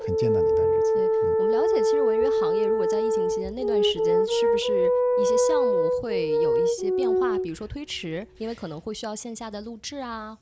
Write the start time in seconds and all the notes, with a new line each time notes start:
0.00 A4
3.58 G#4
3.95 A4
4.28 A#4
4.61 B4
6.06 A#4
6.78 F#4